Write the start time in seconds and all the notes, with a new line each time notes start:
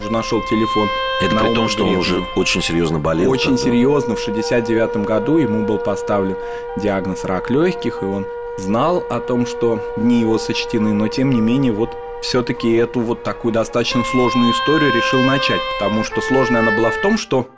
0.00 C5
3.26 A#4
13.90 C5
16.11 A4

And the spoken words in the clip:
же нашел телефон. Это при том, что он уже очень серьезно болел. Очень тогда. серьезно. В 69 году ему был поставлен диагноз рак легких, и он знал о том, что дни его сочтены, но тем не менее вот все-таки эту вот такую достаточно сложную историю решил начать, потому что сложная она была в том, что